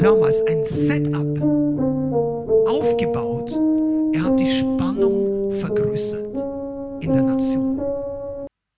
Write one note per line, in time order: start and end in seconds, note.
0.00 0.71 A3
0.73 1.40 D3
1.40 1.76 D4
1.77 2.11 C4
2.11 2.46 A#3
2.47 2.80 A3
2.80 3.50 A#3
3.50 4.21 D#4
4.24 4.94 C4
4.96 5.67 G3
5.68 6.33 G#3
6.33 7.04 C#4
7.06 7.76 C4
7.77 8.47 C#4